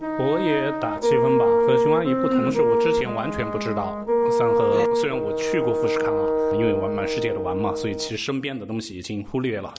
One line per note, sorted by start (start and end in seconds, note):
0.00 1.01 D#4
1.01 2.02 A#3
2.02 2.53 C4
2.53 3.04 A#3
3.04 4.05 G#3
4.06 5.08 A#3
5.08 8.11 D#3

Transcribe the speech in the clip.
我也打七分吧。和熊阿姨不同是，我之前完全不知道。三河虽然我去过富士康啊，因为玩满世界的玩嘛，所以其实身边的东西已经忽略了。